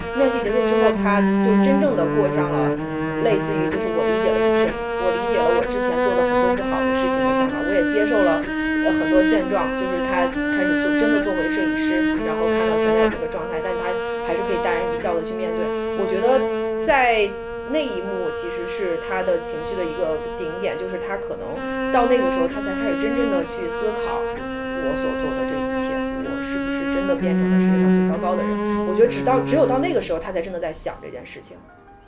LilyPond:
\new Staff \with { instrumentName = "cello" } { \time 4/4 \tempo 4 = 64 ais8 a8 g4 d4 dis4 | a4 ais4 b4 c'4 | d'4 dis'4 c'4 d'4 | dis'4 a4 ais2 |
a2 ais2~ | ais2. c'4 | cis'4 ais4 c'2 | cis'4 fis4 gis4 cis4 | }